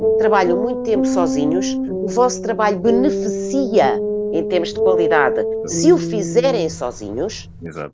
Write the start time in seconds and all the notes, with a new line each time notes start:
0.00 A3
0.44 B3
0.94 C4
1.87 F#3
2.85 G3
3.79 G#3
4.74 A3
5.70 E3